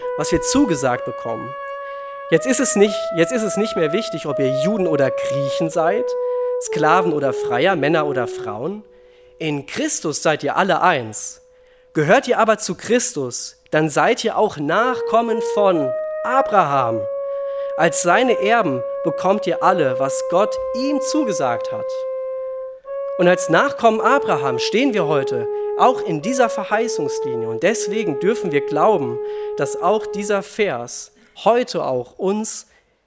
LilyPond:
\new Staff \with { instrumentName = "horn" } { \time 4/4 \tempo 4 = 63 b'4 cis''4. dis''8 e''4~ | e''8 dis''8 cis''4 b'4 a'8 gis'8 | fis'4 b'2.~ | b'2.~ b'8 ais'8~ |
ais'8 dis''4 cis''4. c''8 cis''8~ | cis''8 c''2.~ c''8 | cis''4 a'4 gis'4. cis''8 | a'4 gis'2. | }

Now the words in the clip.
was wir zugesagt bekommen. Jetzt ist es nicht, jetzt ist es nicht mehr wichtig, ob ihr Juden oder Griechen seid, Sklaven oder Freier, Männer oder Frauen. In Christus seid ihr alle eins. Gehört ihr aber zu Christus, dann seid ihr auch Nachkommen von Abraham. Als seine Erben bekommt ihr alle, was Gott ihm zugesagt hat. Und als Nachkommen Abraham stehen wir heute auch in dieser Verheißungslinie. Und deswegen dürfen wir glauben, dass auch dieser Vers heute auch uns